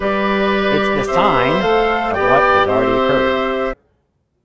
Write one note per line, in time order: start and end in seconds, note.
0.00 1.04 G3
0.00 1.60 G4
0.00 1.06 B4
0.00 1.07 D5
1.07 1.32 C4
1.07 2.14 C5
1.07 1.61 E5
1.32 1.59 B3
1.60 2.16 A3
1.60 2.13 A4
1.60 2.13 F5
2.13 2.67 B3
2.13 3.74 G4
2.13 2.67 D5
2.13 2.67 G5
2.67 3.74 C4
2.67 3.74 C5
2.67 3.74 E5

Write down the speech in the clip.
It's the sign of what has already occurred.